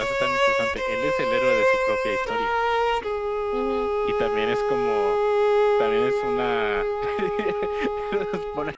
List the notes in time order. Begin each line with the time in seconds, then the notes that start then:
0.00 C#5
0.76 C5
2.26 A#4
3.02 G#4